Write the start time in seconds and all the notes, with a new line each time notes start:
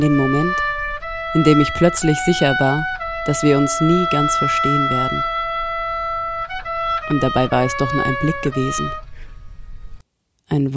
0.00 D5
1.00 E5
2.00 F#5
2.99 E5
6.49 F#5
6.64 E5
7.01 D#5
7.49 C#5
8.51 D#5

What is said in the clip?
den Moment, in dem ich plötzlich sicher war, dass wir uns nie ganz verstehen werden. Und dabei war es doch nur ein Blick gewesen. Ein